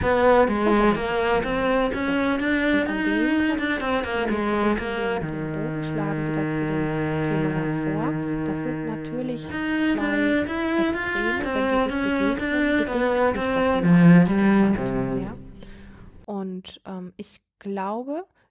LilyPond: \new Staff \with { instrumentName = "cello" } { \time 4/4 \tempo 4 = 126 b4 gis4 ais4 c'4 | cis'4 d'4 dis'4. d'8 | c'8 ais8 gis4 ais4 dis4~ | dis1~ |
dis1 | dis'4 d'4 e'4 f'4 | c'4 cis'4 d'4 b4 | c'4 f4 g4 c4 | }